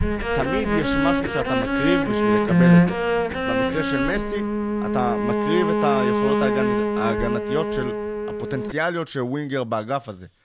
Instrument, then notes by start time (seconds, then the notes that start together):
cello
0.01 G#3
0.21 A#3
0.44 C4
0.64 G#3
0.82 C#4
1.25 A#3
1.45 C4
1.65 C#4
2.06 G#3
2.49 F3
2.88 A#3
3.33 C4
3.72 C#4
4.14 G#3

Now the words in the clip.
תמיד יש משהו שאתה מקריב בשביל לקבל את זה. במקרה של מסי, אתה מקריב את היכולות ההגנ... ההגנתיות של, הפוטנציאליות של ווינגר באגף הזה.